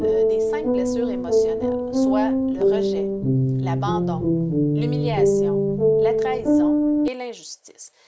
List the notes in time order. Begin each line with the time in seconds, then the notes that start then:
0.00 A3
0.64 B3
1.28 A3
1.60 B3
1.92 C4
2.59 G3
3.22 C3
3.86 F3
4.21 E3
4.49 D3
5.15 G3
5.78 A3
6.45 D4